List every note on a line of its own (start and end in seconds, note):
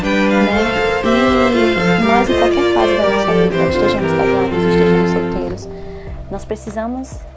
0.00 0.51 G3
0.00 0.50 D4
0.00 0.52 B4
0.00 0.28 G5
0.29 1.03 F5
0.51 0.76 A3
0.51 1.02 A4
0.51 2.01 C5
0.78 1.03 A#3
1.02 1.27 C4
1.02 1.51 G4
1.02 1.52 E5
1.27 1.51 A#3
1.51 1.76 A3
1.51 1.77 F4
1.51 2.26 F5
1.76 2.00 F3
1.76 2.02 A4
2.01 2.26 G3
2.01 2.26 G4
2.01 2.26 A#4
2.26 2.51 A3
2.26 2.99 F4
2.26 2.50 C5
2.26 2.51 D#5
2.50 2.75 A#3
2.50 2.75 D5
2.50 3.50 D5
2.75 3.00 A3
2.75 3.00 C5
2.99 3.26 G3
2.99 3.48 G4
2.99 3.25 A#4
3.26 3.51 F3
3.26 3.51 A4
3.51 3.73 E3
3.51 5.50 C4
3.51 3.72 G4
3.51 4.00 C5
3.72 3.98 D3
3.72 3.97 F4
3.98 4.24 E3
3.98 4.48 G4
3.98 4.50 A#4
4.24 4.49 C3
4.49 5.49 F3
4.49 5.48 F4
4.49 5.49 A4